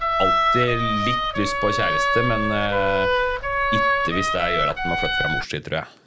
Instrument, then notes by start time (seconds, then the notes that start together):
oboe
0.00 E5
0.66 D#5
1.33 C#5
2.71 B4
3.42 C#5
4.10 D#5
4.38 E5
4.75 F#5